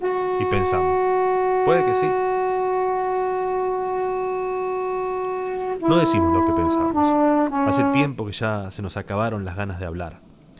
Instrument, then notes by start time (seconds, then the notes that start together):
saxophone
0.00 F#4
5.78 E4
6.92 D4
7.48 C#4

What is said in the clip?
y pensamos, puede que sí. No decimos lo que pensamos. Hace tiempo que ya se nos acabaron las ganas de hablar.